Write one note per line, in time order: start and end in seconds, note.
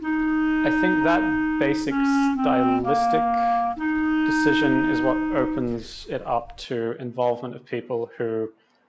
0.00 1.87 D#4
1.87 2.34 C#4
2.34 2.81 C4
2.82 3.75 A#3
3.76 5.64 D#4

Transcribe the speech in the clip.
I think that basic stylistic decision is what opens it up to involvement of people who